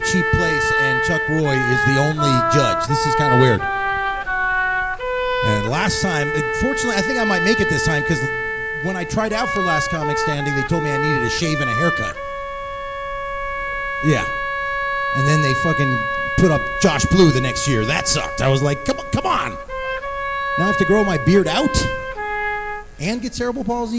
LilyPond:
\new Staff \with { instrumentName = "oboe" } { \time 4/4 \tempo 4 = 84 a'2 gis'4 e'4 | a'4 g'4 fis'4 b'4 | a'1~ | a'4 cis''4 a'8 gis'8 a'4 |
d''4 cis''2.~ | cis''1~ | cis''2.~ cis''8 c''8 | cis''2 c''4 gis'4 | }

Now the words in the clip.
cheap place, and Chuck Roy is the only judge. This is kind of weird. And last time, fortunately, I think I might make it this time because when I tried out for Last Comic Standing, they told me I needed a shave and a haircut. Yeah. And then they fucking put up Josh Blue the next year. That sucked. I was like, come on, come on. Now I have to grow my beard out and get cerebral palsy,